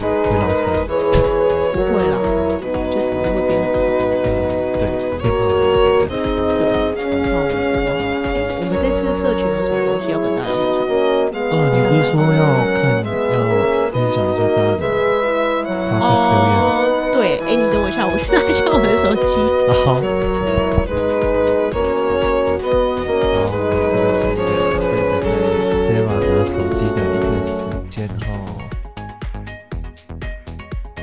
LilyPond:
<<
  \new Staff \with { instrumentName = "violin" } { \time 4/4 \tempo 4 = 69 b'4 cis''2 b'4~ | b'2 cis''4 dis''4 | f''2 cis''2 | dis''4 f''4 fis''4 e''4 |
dis''4 e''4 fis''2 | gis''4 fis''8 e''8 dis''4 cis''4 | b'4 cis''4 dis''4 b'4 | cis''8 b'8 a'4 gis'8 fis'4. | }
  \new Staff \with { instrumentName = "horn" } { \time 4/4 gis'8 ais'8 b'4 ais'4 fis'4~ | fis'2 ais'4 gis'4~ | gis'2 ais'4. gis'8 | fis'4 gis'4 ais'4 gis'4 |
fis'4 b'4 cis''4 b'4~ | b'4 cis''4 b'4 ais'4 | gis'4 fis'2 gis'4~ | gis'4. fis'8 f'4 cis'4 | }
  \new Staff \with { instrumentName = "horn" } { \time 4/4 dis'4 gis'4 fis'8 e'8 dis'4~ | dis'2 fis'4 dis'4 | cis'2. fis'8 e'8 | dis'8 cis'8 b4 cis'4 b8 cis'8 |
dis'4 gis'8 e'4. dis'4 | e'4 fis'2~ fis'8 e'8 | dis'4 cis'4 b8 cis'8 dis'4 | cis'2 b8 a4. | }
  \new Staff \with { instrumentName = "bassoon" } { \time 4/4 gis4 e4 fis4 b,4~ | b,2 ais4 c'4 | cis'4 cis4 fis2 | b8 ais8 gis4 fis4 gis8 ais8 |
b8 ais8 gis4 fis4 b4 | e4 ais4 b4 fis4 | gis4 ais4 b8 ais8 gis8 fis8 | f4 fis4 cis4 fis,4 | }
>>